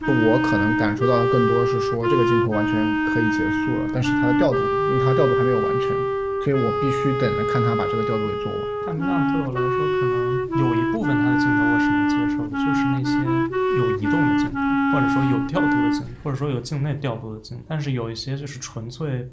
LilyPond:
\new Staff \with { instrumentName = "clarinet" } { \time 4/4 \tempo 4 = 120 dis'2 g'2 | f'4 dis'2. | d'4 g'2.~ | g'4 gis'2.~ |
gis'2 cis'4 fis'4~ | fis'4 e'4 d'2~ | d'4 cis'4 d'8 e'8 fis'4 | d'4 cis'2 d'4 | }